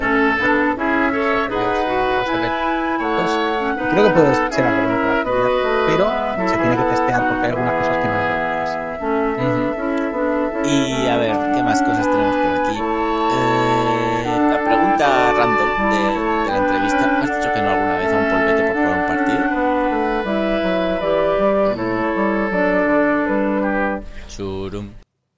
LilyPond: <<
  \new Staff \with { instrumentName = "flute" } { \time 4/4 \tempo 4 = 80 a'4 e''4 fis''4 gis''4 | fis''2 e''4 dis''4 | e''4 fis''4 e''2~ | e''2. fis''4 |
gis''4 a''2 fis''8 g''8 | a''2 g''4 fis''4 | e''4 fis''2 e''4 | d''4 cis''4 d''4 b'4 | }
  \new Staff \with { instrumentName = "oboe" } { \time 4/4 a'4 gis'8 cis''8 b'2 | cis''4 b'8 a'8 gis'8 ais'8 b'4~ | b'8 a'16 gis'16 a'8 fis'8 gis'2 | a'1 |
b'4 cis''2 a'4 | d''4. cis''8 b'4 a'4~ | a'2 b'2~ | b'4 a'2~ a'8 g'8 | }
  \new Staff \with { instrumentName = "clarinet" } { \time 4/4 cis'8 d'8 e'8 a'8 gis'8 fis'8 e'4~ | e'8. cis'16 dis'4 e'4 fis'4 | b8 e'4 dis'8 b2 | cis'8 d'8 e'8 d'8 e'8 cis'8 d'4~ |
d'4 e'2 d'8 e'8 | fis'4 e'4 d'2 | cis'4 d'2 e'4 | g'4 e'4 d'2 | }
  \new Staff \with { instrumentName = "bassoon" } { \time 4/4 a8 b8 cis'4 dis'4 e'4 | a4 b4 cis'4 b8 a8 | gis8 fis16 e16 b8 b,8 e2 | a8 b8 cis'8 b8 cis'8 a8 d'8 cis'8 |
b4 a2 d'4 | d4 g8 a8 b8 cis'8 d'4 | a4 d'8 cis'8 b8 a8 g8 fis8 | e8 g8 a8 g8 fis8 d8 g4 | }
>>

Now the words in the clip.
del golpe garra y esos rollos y de los eventos. Y creo que puede ser algo bueno para la comunidad, pero se tiene que testear porque hay algunas cosas que no las veo claras. Y a ver, ¿qué más cosas tenemos por aquí? Eh, la pregunta random de, de la entrevista. ¿Has dicho que no alguna vez a un polvete por jugar un partido? Churum.